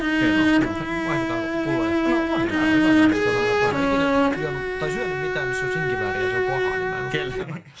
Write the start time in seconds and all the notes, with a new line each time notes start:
0.00 D#4
0.64 E4
2.50 D#4
3.12 G#4
3.71 C#4
4.34 F#4